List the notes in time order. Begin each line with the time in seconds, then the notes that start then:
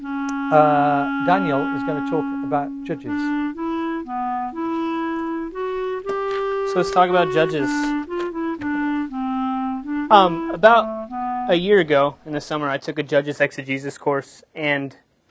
0.00 C#4
3.04 D4
3.54 E4
4.04 B3
4.52 E4
5.51 F#4
6.03 G4
7.05 F#4
7.54 D4
8.07 F4
8.31 E4
8.58 D4
9.08 C4
9.83 D4
10.07 E4
10.60 A3
11.07 B3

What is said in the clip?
Uh, Daniel is going to talk about judges. So let's talk about judges. Um, about a year ago in the summer, I took a judges exegesis course and